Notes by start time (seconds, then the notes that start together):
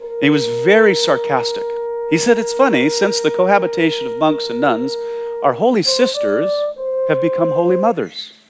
0.00 A#4
5.85 C5
6.13 D5
6.76 C5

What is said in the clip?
and he was very sarcastic. He said, It's funny, since the cohabitation of monks and nuns, our holy sisters have become holy mothers.